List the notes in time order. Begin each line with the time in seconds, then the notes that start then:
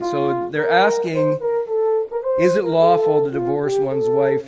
0.00 F4
0.55 A#4
1.13 C5
1.40 A#4
1.67 A4
2.11 A#4
2.23 C5
2.63 A#4
2.79 A4
3.32 F4
3.62 G4
3.88 A4